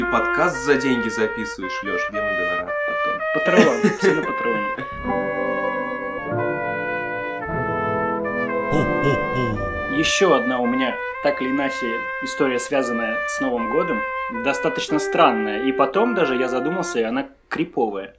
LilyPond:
\new Staff \with { instrumentName = "trumpet" } { \time 4/4 \tempo 4 = 113 f'4 ais'2 c''8 d''8 | dis''4 d''4 dis''4 gis'8 ais'8 | c''4 cis''2. | b'2 a'4. d''8 |
c''2 d''2 | c''8 b'8 c''2. | d''4. c''4. b'4 | g'2 f'2 | }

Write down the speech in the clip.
и подкаст за деньги записываешь, Леш, где мой гонорар? Потом. Патрон, все на патроне. Еще одна у меня, так или иначе, история, связанная с Новым годом, достаточно странная. И потом даже я задумался, и она криповая,